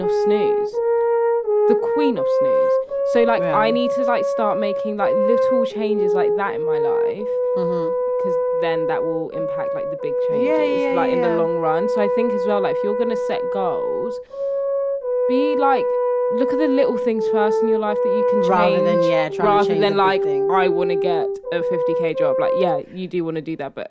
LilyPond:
\new Staff \with { instrumentName = "horn" } { \time 4/4 \tempo 4 = 84 gis'4 ais'4 gis'8 ais'8 c''4 | cis''2. c''4 | gis'4 ais'4 b'2~ | b'4 cis''4 b'2~ |
b'1 | cis''4 b'2. | a'4 b'4 c''4 g'4~ | g'2 b'4 c''4 | }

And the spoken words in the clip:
of snooze. The queen of snooze. So like. I need to like start making like little changes like that in my life Mhm. Because then that will impact like the big changes Yeah, yeah, like in the long run. So i think as well like if you're gonna set goals be like look at the little things first in your life that you can change Rather than, yeah, rather change than like thing. i want to get a 50k job. Like yeah you do want to do that but